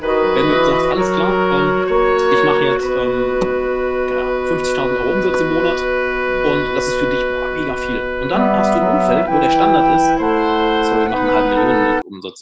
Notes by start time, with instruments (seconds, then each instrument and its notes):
0.00 bassoon D#3, clarinet F#4, oboe B4, flute D#5
0.47 bassoon E3
0.94 bassoon F#3, oboe A#4, flute C#5
1.86 bassoon A#3, oboe C#5
2.78 bassoon B3, oboe B4, flute D#5
8.32 bassoon G3, clarinet B3, flute E5
8.79 bassoon F#3
9.26 bassoon E3, clarinet E4, flute G5
10.17 bassoon A3, oboe C5, flute F#5
11.09 bassoon B3, clarinet D#4, oboe B4
11.55 oboe A4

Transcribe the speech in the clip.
Mhm. Wenn du jetzt sagst, alles klar, ähm, ich mache jetzt ähm, 50.000 Euro Umsatz im Monat. Und das ist für dich boah, mega viel. Und dann hast du ein Umfeld, wo der Standard ist, sorry, wir machen eine halbe Million Umsatz